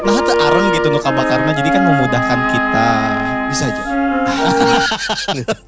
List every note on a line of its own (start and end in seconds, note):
0.00 1.03 A#3
0.00 1.02 F4
0.00 1.02 A#4
0.00 1.03 D5
1.02 1.54 C4
1.02 1.54 D#4
1.02 4.36 G#4
1.02 1.55 D#5
1.54 2.06 C#4
1.54 2.06 F5
2.06 3.85 G#3
2.06 3.83 C4
2.06 3.84 D#5
3.83 4.86 C#4
3.83 4.09 C#4
3.83 4.35 F5
4.09 4.35 C4
4.35 4.86 A#3
4.35 4.86 A#4
4.35 4.86 G5